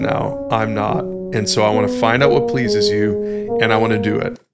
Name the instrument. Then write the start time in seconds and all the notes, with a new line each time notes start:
tuba
0.00 C#4
0.87 F#3
1.71 B3
2.19 A#3
2.62 G#3
3.47 A#3